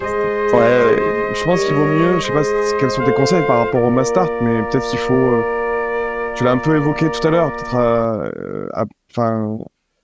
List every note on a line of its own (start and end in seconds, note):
0.00 1.49 G#3
0.00 1.48 G#4
0.00 1.48 C5
0.00 2.99 D#5
1.49 2.23 G3
1.49 2.25 A#4
1.49 2.23 C#5
2.23 2.98 G#3
2.23 3.02 G#4
2.23 3.73 C5
2.99 3.75 A3
2.99 8.05 F4
2.99 3.74 F5
3.73 8.05 A#3
3.73 8.04 A#4
3.73 8.05 D5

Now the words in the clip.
ouais je pense qu'il vaut mieux, je sais pas quels sont tes conseils par rapport au Mastart, mais peut-être qu'il faut, euh, tu l'as un peu évoqué tout à l'heure, peut-être, euh, à- enfin,